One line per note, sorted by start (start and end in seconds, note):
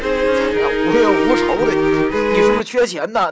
0.00 0.26 C4
0.00 2.61 D#4
0.00 1.05 G#4
0.00 0.53 C5
0.26 0.52 C#4
0.52 1.57 D#4
0.52 2.10 A#4
1.05 1.28 G4
1.28 1.55 F4
1.59 2.11 D#3
1.59 2.11 G4
2.10 2.61 G#3
2.10 2.61 G#4
2.10 2.61 B4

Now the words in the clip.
咱俩无冤无仇的，你是不是缺钱呢？